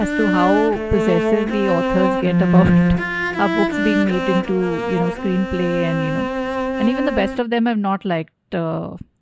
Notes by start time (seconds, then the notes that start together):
0.00 D4
0.74 A3
1.49 C4
2.23 F3
2.98 F4
3.33 E4
3.70 D4
4.10 C4
4.44 A#3
5.16 C4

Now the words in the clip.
as to how possessive we authors get about our books being made into you know screenplay and you know and even the best of them have not liked uh,